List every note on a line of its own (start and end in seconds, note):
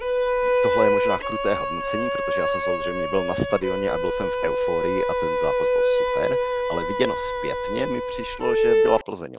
0.00 1.20 B4
1.21 3.61 C#5
3.61 8.39 B4
8.39 8.99 A4